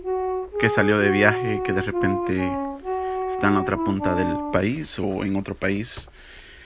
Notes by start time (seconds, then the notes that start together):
0.00 F#4
0.51 G#4
0.96 F#4
1.88 F4
2.32 C#4
2.80 F#4
3.71 E4
3.95 D4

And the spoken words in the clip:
que salió de viaje, que de repente está en la otra punta del país o en otro país